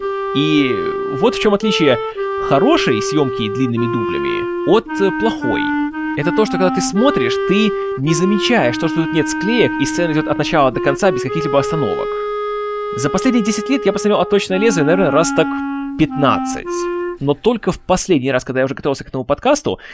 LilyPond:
\new Staff \with { instrumentName = "clarinet" } { \time 4/4 \tempo 4 = 112 g'2. a'4 | g'2. f'4~ | f'4 dis'4 d'4 dis'8 d'8 | c'4 g'2 f'4 |
dis'1 | f'8 fis'8 gis'2.~ | gis'2. cis'4~ | cis'2 c'4 f'4 | }